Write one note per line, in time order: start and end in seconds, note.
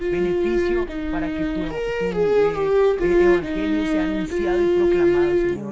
0.00 0.86 F4
0.88 1.70 D#4
1.70 2.12 A#4
2.12 2.54 G#4
2.54 2.97 G4
2.99 3.42 F4
3.42 4.27 D#4
4.30 5.56 F4